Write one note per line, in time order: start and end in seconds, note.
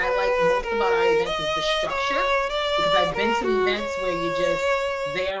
0.00 0.62 B4
0.63 1.25 A#4
1.25 1.88 D#5
1.89 2.49 C#5
2.49 3.12 D5
3.14 3.43 A#4
3.43 3.75 F#4
3.77 5.30 C#5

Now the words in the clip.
I like most about our events is the structure because I've been to events where you just there